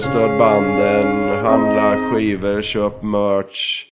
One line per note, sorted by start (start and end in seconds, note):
0.00 0.74 C#3
0.00 1.46 C#4
0.00 2.21 G#4
0.00 1.45 F5
0.74 1.46 C#4
1.47 2.20 C4
1.47 2.22 D#4
1.47 2.19 D#5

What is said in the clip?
Stöd banden. Handla skivor. Köp merch.